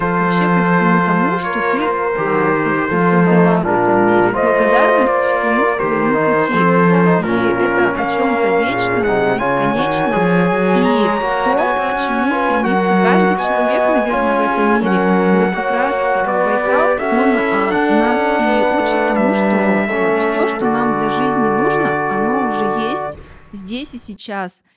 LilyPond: <<
  \new Staff \with { instrumentName = "trumpet" } { \time 4/4 \tempo 4 = 83 c''2 cis''8 c''4.~ | c''4 ais'4 dis''4 d''4 | c''2 ais'4 f''4~ | f''8 fis''8 gis''2 ais''4 |
gis''4. fis''4 gis''4.~ | gis''8 fis''2 d''4 e''8~ | e''8 fis''2 e''4.~ | e''8 d''2.~ d''8 | }
  \new Staff \with { instrumentName = "horn" } { \time 4/4 a'2 ais'2 | a'4 f'4 c''4. ais'8~ | ais'4 a'4 f'4 ais'4 | gis'4 cis''2.~ |
cis''4 b'8 ais'4 dis''4 cis''8 | gis'8 ais'4 cis''4 b'4 a'8~ | a'4. b'2 a'8~ | a'1 | }
  \new Staff \with { instrumentName = "trombone" } { \time 4/4 f'2. g'4 | f'8 dis'8 d'4 f'2 | g'8 dis'8 c'8 cis'16 dis'16 cis'2~ | cis'8 dis'8 f'8 fis'8 gis'4. fis'8~ |
fis'4 f'8 fis'2 f'8~ | f'8 cis'4 fis'4. g'8 fis'8 | e'8 d'2. cis'8~ | cis'8 fis'2.~ fis'8 | }
  \new Staff \with { instrumentName = "cello" } { \time 4/4 f2 ais4 dis4 | f4 ais,4 a4 ais4 | dis4 f4 ais,4 ais4 | ais,8 c8 cis8 dis8 f8 fis8 gis8 ais8 |
b16 c'16 cis'4 fis4 b4 cis'8~ | cis'8 fis4 ais4 b4 cis'8~ | cis'8 d'8 cis'8 b8 a8 g4 a8~ | a8 d2.~ d8 | }
>>